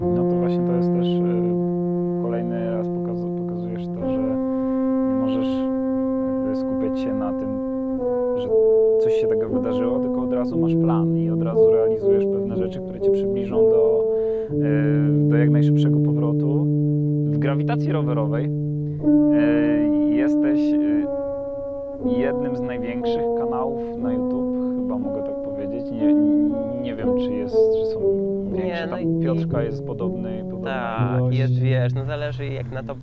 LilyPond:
\new Staff \with { instrumentName = "tuba" } { \time 4/4 \tempo 4 = 60 f1 | c'1 | b8 a4 b4 e4 a8 | g8 fis8 g8 a4 d4.~ |
d2. d'4~ | d'4 cis'4 b4 ais4 | b4 cis'4 d'8 cis'8 b8 a8 | g8 fis8 e8 cis8 fis4 b,4 | }